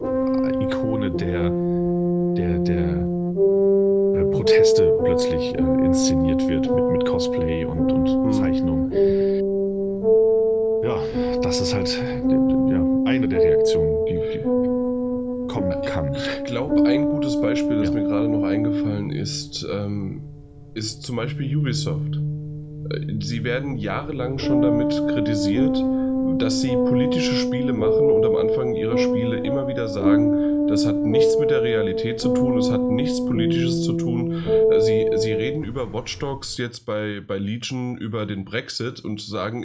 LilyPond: \new Staff \with { instrumentName = "tuba" } { \time 4/4 \tempo 4 = 54 c'4 f2 g4 | a8 b8 c'4 b4 c'4 | g4 a4 b4 c'4 | a4 b4 cis'4 d'4~ |
d'4 d2.~ | d2 d'4 c'4 | b4 a4 b8 cis'8 d'4 | a4 b4 e4 a4 | }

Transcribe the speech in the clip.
Ikone der, der, der äh, Proteste plötzlich äh, inszeniert wird mit, mit Cosplay und, und hm. Zeichnung. Ja, das ist halt ja, eine der Reaktionen, die, die kommen kann. Ich glaube, ein gutes Beispiel, das ja. mir gerade noch eingefallen ist, ähm, ist zum Beispiel Ubisoft. Äh, sie werden jahrelang schon damit kritisiert, dass sie politische Spiele machen und am Anfang ihrer Spiele immer wieder sagen, das hat nichts mit der Realität zu tun, es hat nichts Politisches zu tun. Sie, sie reden über Watch Dogs jetzt bei, bei Legion über den Brexit und sagen